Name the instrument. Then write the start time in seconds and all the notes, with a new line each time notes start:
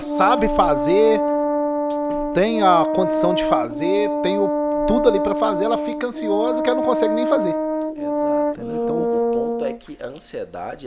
horn
0.00 D4
2.44 D#4
3.69 D4
6.13 D#4
7.95 D4
8.58 A#3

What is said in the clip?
sabe fazer, tem a condição de fazer, tem o, tudo ali pra fazer, ela fica ansiosa que ela não consegue nem fazer. Exato. Entendeu? Então, O, o ponto é que a ansiedade